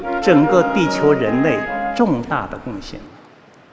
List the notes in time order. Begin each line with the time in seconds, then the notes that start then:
0.00 C#4 F4 A#4 F5
0.21 C4 D#4 A4
0.41 A#3 C#4 A#4
0.60 G#3
0.84 F#3 D#5
1.21 G#3 C4 G#4
1.65 C#3 G#3 F5